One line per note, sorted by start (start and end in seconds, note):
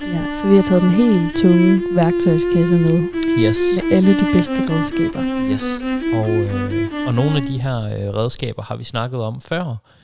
0.00 1.33 D4
1.33 1.78 E4
1.78 3.12 F4
3.13 3.55 E4
3.55 3.77 F4
3.81 4.02 E4
4.02 4.46 D4
4.46 4.68 C4
4.69 4.91 D4
4.91 5.13 E4
5.13 5.58 C4
5.59 5.80 B3
5.80 6.01 C4
6.01 6.24 E4
6.25 6.47 F4
6.50 6.70 B3
6.70 6.91 E4
6.91 7.13 D4
7.14 7.59 C#4